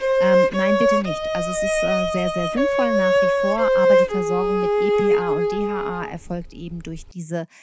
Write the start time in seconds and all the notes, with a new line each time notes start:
0.00 C5
0.53 C#5
1.04 D#5
2.56 C#5
3.58 C5
4.08 G#4